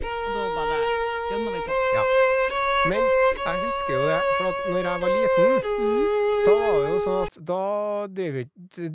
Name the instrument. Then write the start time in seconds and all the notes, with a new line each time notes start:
violin
0.02 A#4
1.67 C5
2.50 C#5
2.92 C5
3.36 C#5
5.01 C5
5.62 G#4